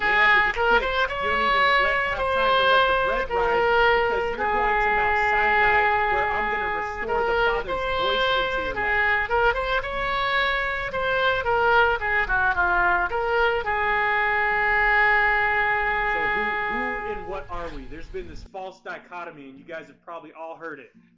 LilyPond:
\new Staff \with { instrumentName = "oboe" } { \time 4/4 \tempo 4 = 110 gis'4 ais'8 c''8 cis''2 | c''2 ais'2 | gis'1~ | gis'4 ais'4 c''2 |
gis'4 ais'8 c''8 cis''2 | c''4 ais'4 gis'8 fis'8 f'4 | ais'4 gis'2.~ | gis'1 | }